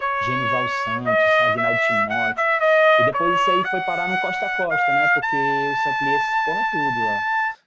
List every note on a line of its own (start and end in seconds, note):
0.00 1.03 C#5
1.05 1.57 D#5
1.57 2.09 E5
2.09 2.35 F#5
2.36 2.59 E5
2.59 3.12 D#5
3.13 3.64 C#5
3.64 4.68 F#5
4.69 5.22 F5
5.22 7.55 A5